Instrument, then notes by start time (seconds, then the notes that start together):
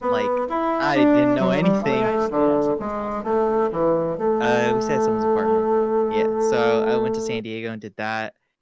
bassoon
0.01 B3
0.49 E4
0.94 D4
1.39 F#3
1.61 G3
1.83 A3
2.30 D3
2.79 G#3
3.23 A3
3.72 E3
4.17 A3